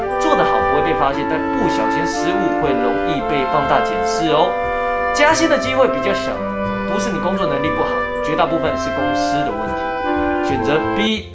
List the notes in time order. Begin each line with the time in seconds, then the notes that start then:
0.00 G4 D5 G5
0.06 B3
1.07 C#4 E4 A4 A5
2.11 D4 F4 F5
2.64 G4 B4
3.17 A3 A4 C5
4.22 B3 G4 D5
5.30 C4 E5
5.81 C5
6.32 G3 B4 D5
7.39 B3 D5
8.43 C4 C5 E5
8.95 D4 F5
9.48 E4 B4 G5
10.03 D4 F4
10.53 A3 E4
10.60 C5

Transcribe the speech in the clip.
做得好不会被发现，但不小心失误会容易被放大检视哦。加薪的机会比较小，不是你工作能力不好，绝大部分是公司的问题。选择 B。